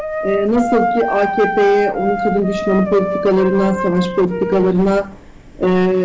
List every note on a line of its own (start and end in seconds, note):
0.00 0.47 D#5
0.53 0.99 F5
0.99 1.93 G5
1.93 2.40 F5
2.41 2.85 D#5
2.85 3.32 D5
3.35 4.28 C5
4.28 4.75 A#4